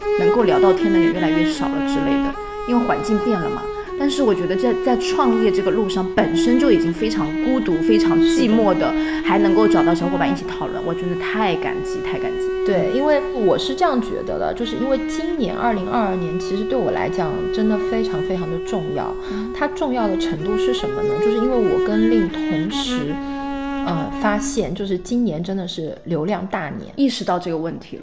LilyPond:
\new Staff \with { instrumentName = "viola" } { \time 4/4 \tempo 4 = 78 gis'8 fis'8 e'8 dis'8 cis'4 gis'4~ | gis'4 fis'2. | e'4 dis'4 e'4 dis'4 | e'4 cis'8 fis'2~ fis'8~ |
fis'2. dis'4 | fis'1~ | fis'2 e'8 fis'8 gis'4 | fis'8 e'8 dis'8 cis'16 b16 cis'2 | }